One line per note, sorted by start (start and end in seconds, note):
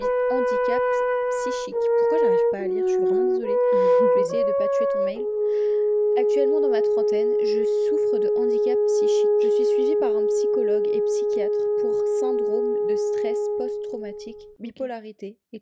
0.00 1.71 B4
1.72 2.58 A#4
2.59 3.42 F#4
3.42 4.28 B4
4.29 5.14 C#5
5.15 14.56 G#4